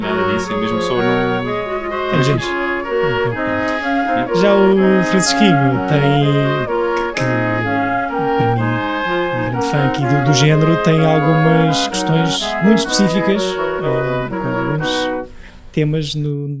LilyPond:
<<
  \new Staff \with { instrumentName = "flute" } { \time 4/4 \tempo 4 = 126 cis''2 fis''4 dis''4~ | dis''4 cis''2 dis''4 | f''4 cis''4 dis''4 f''4 | fis''8 f''8 dis''4 cis''4 dis''4 |
f''4 g''4 gis''2 | fis''4 f''4 dis''4 f''4~ | f''4 fis''4 e''4 dis''4 | cis''4 dis''4 cis''4 b'4 | }
  \new Staff \with { instrumentName = "oboe" } { \time 4/4 ais'4 cis''2. | c''4 gis'4 ais'4 gis'4~ | gis'4 ais'4 gis'2 | ais'4 c''4 ais'4 gis'4~ |
gis'4 ais'4 c''2 | ais'4 gis'8 ais'8 c''4 cis''4~ | cis''8 b'8 ais'4 gis'4 fis'8 gis'8 | ais'4 b'4 ais'4 fis'4 | }
  \new Staff \with { instrumentName = "clarinet" } { \time 4/4 fis'4 gis'4 ais'4 gis'8 fis'16 f'16 | fis'4 f'4 fis'4 dis'4 | cis'8 dis'8 f'4 dis'4 cis'4~ | cis'4 gis'8 fis'8 f'4 dis'4 |
cis'2 dis'4 f'8 dis'8 | cis'8 dis'8 f'8 fis'8 gis'2 | cis'4 dis'8 cis'8 b8 cis'8 dis'8 e'8 | fis'2 e'16 dis'16 e'8 dis'4 | }
  \new Staff \with { instrumentName = "bassoon" } { \time 4/4 fis4. f8 fis4 gis4~ | gis4 cis4 ais4 c'4 | cis'8 c'8 ais4 c'4 cis'4 | fis4 gis4 ais4 c'4 |
cis'4 ais4 gis4 f4 | ais8 c'8 cis'4 gis4 cis'8 b8 | ais8 gis8 fis4 gis8 ais8 b4 | fis8 e8 dis8 b,8 fis4 b,4 | }
>>